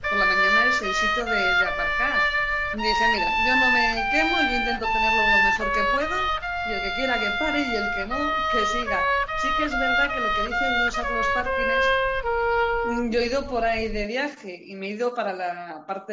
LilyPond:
\new Staff \with { instrumentName = "oboe" } { \time 4/4 \tempo 4 = 147 d''2 dis''4 f''4 | d''2~ d''8. ais''4 a''16~ | a''4.~ a''16 g''2 a''16~ | a''4.~ a''16 cis''4 dis''4 f''16~ |
f''2.~ f''8. dis''16~ | dis''4.~ dis''16 cis''4 dis''4 f''16~ | f''8. dis''4 f''4 dis''16 cis''4 | c''2 ais'2 | }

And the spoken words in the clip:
Por la mañana es el sitio de, aparcar. dije, mira, yo no me quemo, yo intento tenerlo lo mejor que puedo y el que quiera que pare y el que no, que siga. Sí que es verdad que lo que dices de usar los parkings Mm, yo he ido por ahí de viaje y me he ido para la parte